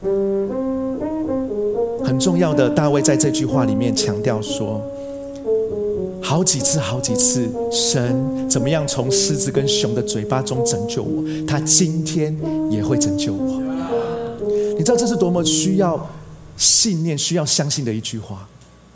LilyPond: \new Staff \with { instrumentName = "tuba" } { \time 4/4 \tempo 4 = 121 g4 c'4 dis'8 c'8 gis8 ais8 | c'4 d'4 dis'4 c'4 | gis4 cis'2 a8 gis8 | fis4~ fis16 cis'4 b4 ais8.~ |
ais16 c'4 cis'4 g4 gis8.~ | gis4~ gis16 ais4 dis4.~ dis16~ | dis4 dis'4 d'4 c'4 | ais4 gis4 ais4 dis4 | }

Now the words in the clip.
很重要的，大卫在这句话里面强调说，好几次，好几次，神怎么样从狮子跟熊的嘴巴中拯救我，他今天也会拯救我。你知道这是多么需要信念、需要相信的一句话。